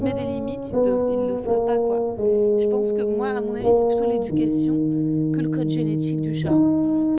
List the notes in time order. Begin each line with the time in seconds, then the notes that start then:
0.00 C#4
0.73 B3
1.45 A#3
2.17 G#3
3.63 A#3
4.29 D#3
6.46 D#4